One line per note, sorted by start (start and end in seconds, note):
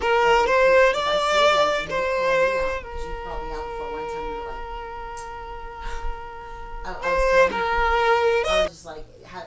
0.01 0.46 A#4
0.46 0.93 C5
0.93 1.86 D5
1.89 2.82 C5
2.82 7.02 A#4
7.02 7.49 C5
7.51 8.44 A#4
8.44 8.67 D#5